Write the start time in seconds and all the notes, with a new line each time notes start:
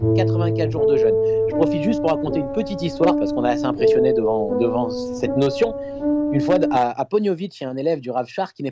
0.00 A2
0.76 A3
1.51 D4
2.29 C#4
3.00 D4
3.79 A3
4.48 B3
5.25 C#4
5.99 D4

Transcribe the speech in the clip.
84 jours de jeûne. Je profite juste pour raconter une petite histoire, parce qu'on est assez impressionné devant, devant cette notion. Une fois, à, à Pognovic, il y a un élève du Rav Char qui n'est